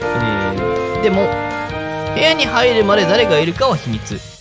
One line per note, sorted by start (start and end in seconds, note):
0.00 0.58 A#3
0.00 0.55 D4
0.00 1.17 F4
0.00 0.56 A#4
0.55 1.16 A3
0.55 1.12 C4
0.55 1.70 F5
1.16 1.71 A#3
1.16 1.71 D4
1.16 2.61 A#4
1.70 2.28 D#3
1.70 2.87 D#4
1.70 3.43 G5
2.28 2.86 D#4
2.62 2.89 C5
2.89 3.43 B3
2.89 3.43 D4
2.89 3.43 D5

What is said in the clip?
えーでも部屋に入るまで誰がいるかは秘密。